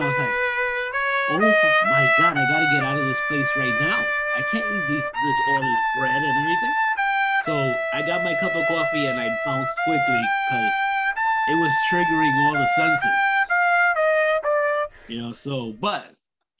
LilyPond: \new Staff \with { instrumentName = "trumpet" } { \time 4/4 \tempo 4 = 129 b'2 cis''4 dis''4 | e''4 fis''4 d''2~ | d''2. ais''4 | a''2. g''4 |
e''1~ | e''4 f''4 g''2 | a''2. f''4 | g''4 f''4 dis''4 d''4 | }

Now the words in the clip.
I was like, oh my god, I gotta get out of this place right now. I can't eat this this all this bread and everything. So I got my cup of coffee and I bounced quickly because it was triggering all the senses. You know, so but